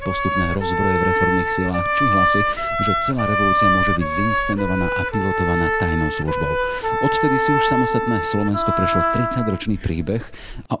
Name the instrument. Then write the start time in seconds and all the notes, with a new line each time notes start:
oboe
0.00 C#5
0.59 A4
1.72 D5
2.55 E5
3.17 D5
3.99 C#5
4.57 B4
5.11 A4
6.26 B4
6.82 A4
8.52 E4